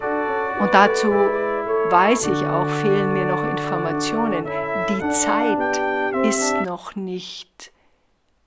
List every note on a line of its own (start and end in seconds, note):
0.00 0.26 D4
0.00 1.10 F#4
0.00 0.53 A4
0.00 1.66 D5
0.26 0.54 C#4
0.57 0.81 B3
0.57 1.68 B4
0.81 1.08 A3
1.10 1.65 G#3
1.10 2.21 E4
1.65 2.20 A3
1.65 5.54 A4
1.65 2.21 C#5
2.22 3.87 D3
2.22 4.45 F#4
2.22 4.44 D5
3.87 4.43 D4
4.43 4.99 C#4
4.43 5.01 E4
4.43 5.00 E5
5.00 5.56 D4
5.00 6.12 D4
5.00 5.55 F#5
5.54 6.12 B3
5.54 6.64 G4
5.54 6.12 G5
6.12 6.39 C4
6.12 6.64 C4
6.12 6.64 E5
6.39 6.64 D4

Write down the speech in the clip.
Und dazu weiß ich auch, fehlen mir noch Informationen. Die Zeit ist noch nicht